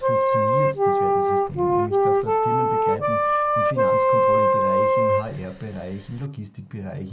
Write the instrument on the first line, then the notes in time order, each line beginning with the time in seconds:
saxophone
0.00 C5
0.73 G4
1.53 F4
1.88 G4
2.23 A4
2.99 D5
3.75 C5